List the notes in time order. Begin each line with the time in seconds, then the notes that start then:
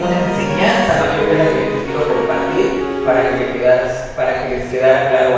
0.00 G3 A#3 A#4 D#5
0.47 C#5
0.92 G#3 D#4 G#4 B4
1.84 A#3 C#4 F#4 A#4
2.31 B3
2.78 C#4 G#4